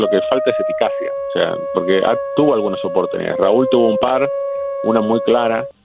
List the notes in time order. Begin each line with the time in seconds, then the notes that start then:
0.00 D#5
0.81 C#5
3.28 C5
4.09 C#5